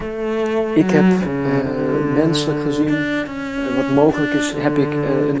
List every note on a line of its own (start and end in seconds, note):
0.00 0.80 A3
0.80 1.21 F#3
1.25 1.64 C#3
1.64 2.88 D3
2.88 3.26 D4
3.26 4.08 C#4
4.12 4.52 D4
4.52 5.35 D3